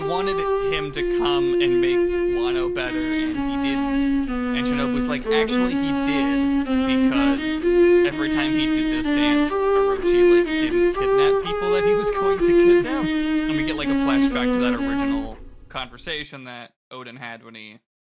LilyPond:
\new Staff \with { instrumentName = "viola" } { \time 4/4 \tempo 4 = 126 g'2 f'2~ | f'2 dis'4 cis'4~ | cis'4 b2 a8 b8 | cis'2 c'4 cis'8 dis'8 |
f'4 dis'2 d'4 | g'4 f'4 dis'8 f'8 g'4 | gis'4. g'8 f'4 dis'4~ | dis'4 cis'4 b4 cis'4 | }